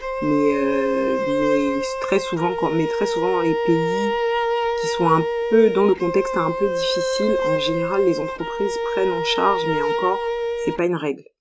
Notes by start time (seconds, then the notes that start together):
0.00 C5
2.36 A#4
5.99 C5
8.38 A#4